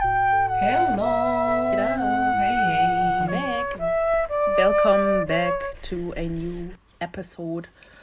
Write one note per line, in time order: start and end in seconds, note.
0.00 0.47 G5
0.47 0.96 F#5
0.99 1.97 E5
1.97 3.27 F#5
3.27 3.76 C#5
3.78 4.27 E5
4.29 5.26 D5
5.27 5.75 C#5